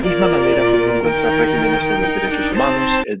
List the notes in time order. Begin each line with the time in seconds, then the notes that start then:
0.00 A#3 F4 A#4 D5
0.53 A#2
1.02 D#3 D#4 G5
2.05 D#4
2.30 D4
2.54 C4 C5 A5